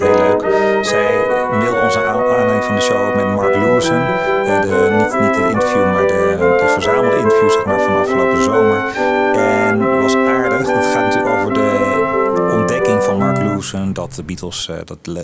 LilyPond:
<<
  \new Staff \with { instrumentName = "trumpet" } { \time 4/4 \tempo 4 = 141 gis'4 dis''2~ dis''8 e''8 | fis''4 dis''2. | e''4 g''2 fis''4 | e''4 d''2 f''4 |
e''8 d''8 c''4 d''4 e''4 | fis''4 g''4 f''4 e''4~ | e''8 f''8 g''4. f''8 e''4~ | e''4 d''2 e''4 | }
  \new Staff \with { instrumentName = "horn" } { \time 4/4 dis'4 ais'4 b'2 | cis''4 b'2.~ | b'2. a'4 | g'8 a'8 b'2 c''4 |
b'4 a'4 g'2 | a'4 g'2.~ | g'1 | a'2 g'2 | }
  \new Staff \with { instrumentName = "trombone" } { \time 4/4 b4 dis'4 gis'4 fis'4~ | fis'1 | b4 e'4. d'8 c'8 d'8 | e'4 fis'4 g'4 c'8 d'8 |
e'2 d'4 c'4~ | c'4 d'2 c'4~ | c'4 d'2 c'4~ | c'2 b4 g4 | }
  \new Staff \with { instrumentName = "tuba" } { \time 4/4 gis4 g4 gis8 ais8 b4 | ais4 b2. | g8 fis8 e8 fis8 g4 a8 b8 | c'4 b4 g4 a4 |
gis4 a4 b4 c'4 | a4 b2 c'4~ | c'4 b2 c'8 b8 | a8 g8 f4 g4 c4 | }
>>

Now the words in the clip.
Heel leuk. Zij mailde ons naar aan- aanleiding van de show met Mark Lewison. Eh, de, niet, niet het interview, maar de, de verzamelde interview zeg maar, van afgelopen zomer. En was aardig. Dat gaat natuurlijk over de ontdekking van Mark Lewison dat de Beatles, eh, dat